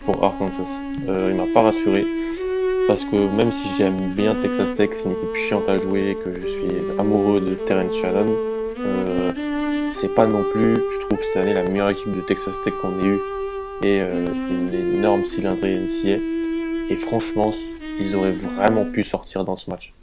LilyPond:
\new Staff \with { instrumentName = "viola" } { \time 4/4 \tempo 4 = 101 cis'2 e'2 | fis'4 cis'2 b4 | a2~ a8. g4~ g16~ | g8. a2 b8 c'8 d'16~ |
d'8. g'2 a'4 g'16~ | g'2.~ g'8. c'16~ | c'8. f'4 e'2~ e'16~ | e'2 dis'4 b4 | }